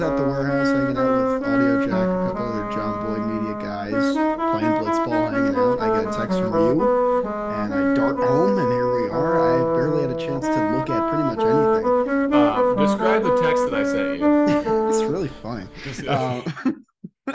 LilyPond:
\new Staff \with { instrumentName = "bassoon" } { \time 4/4 \tempo 4 = 127 cis4 cis'4 c'4 cis'4 | fis4 gis2.~ | gis16 cis'8 dis'8 e'8 dis'8 e'8 dis'8 cis'8 b16~ | b16 a8 gis8 fis8 e8 b4 gis8.~ |
gis16 cis'4 b2 e8.~ | e2 dis'4 e'4 | a4 b8 cis'8 d'8 b8 g8 a8 | b4 cis'4 d'4 a4 | }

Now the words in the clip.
at the warehouse hanging out with Audio Jack, a couple other John Boy Media guys playing blitzball, hanging out. I get a text from you, and I dart home, and here we are. I barely had a chance to look at pretty much anything. Uh, describe the text that I sent you. it's really funny. uh,